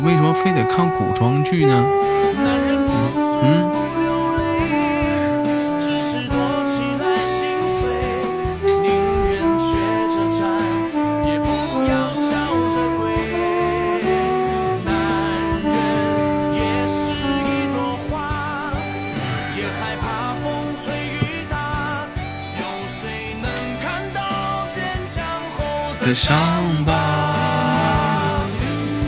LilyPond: \new Staff \with { instrumentName = "saxophone" } { \time 4/4 \tempo 4 = 77 fis'2 g'4 cis'4 | d'4 e'4 d'2 | cis'4 fis'2 g'4 | e'2 d'4 c'8 d'8 |
e'4 f'4 fis'4 e'4 | d'2 cis'4 d'4~ | d'1~ | d'1 | }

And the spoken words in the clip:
为什么非得看古装剧呢？男人不是嗯的的伤疤。